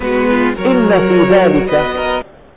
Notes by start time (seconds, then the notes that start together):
0.00 G#3 B3 F#4 B4
0.30 F4
0.55 F#3 F#4 A#4 C#5
1.66 B3 B4 D#5
1.95 A#4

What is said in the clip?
إن في ذلك